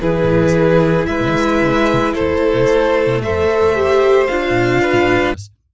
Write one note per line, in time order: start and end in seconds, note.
0.00 1.06 E3
0.00 3.23 E4
0.00 1.08 G#4
0.00 1.05 B4
1.05 2.14 G#3
1.05 2.14 B4
1.05 2.12 E5
2.14 4.28 A3
2.14 3.21 A4
2.14 3.21 C5
3.22 3.74 A4
3.22 4.81 C5
3.22 4.26 E5
3.74 4.28 G4
4.26 5.34 D4
4.26 5.34 F4
4.26 5.33 F5
4.81 5.34 B4